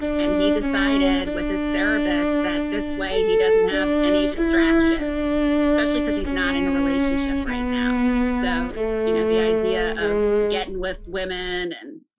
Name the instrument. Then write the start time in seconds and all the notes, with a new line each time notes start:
viola
0.00 D4
0.61 C#4
1.25 D4
3.11 A4
3.71 D4
4.37 E4
4.99 D4
6.24 C#4
7.46 B3
8.75 A3
9.98 G#3